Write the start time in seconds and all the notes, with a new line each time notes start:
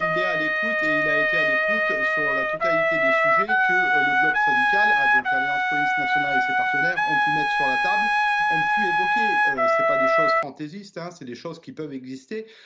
0.00 D#5
2.59 E5
3.47 F#5
4.34 G#5
5.24 F#5
6.95 G#5
9.57 E5